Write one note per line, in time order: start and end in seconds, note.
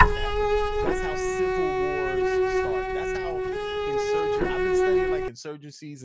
0.00 0.87 G#4
0.89 3.52 F#4
3.52 4.40 G#4
4.44 5.28 F#4